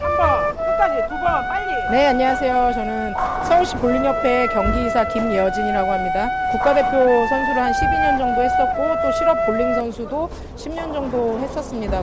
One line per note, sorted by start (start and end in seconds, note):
0.00 0.53 D5
0.55 1.09 E5
1.09 3.82 F#5
3.82 5.45 E5
5.45 7.06 F#5
7.06 7.61 A5
7.63 8.18 G5
8.19 8.73 F#5
8.73 9.81 E5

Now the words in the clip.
한 번, 끝까지 두 번, 빨리. 네, 안녕하세요. 저는 서울시 볼링협회 경기이사 김여진이라고 합니다. 국가대표 선수를 한 12년 정도 했었고 또 실업 볼링 선수도 10년 정도 했었습니다.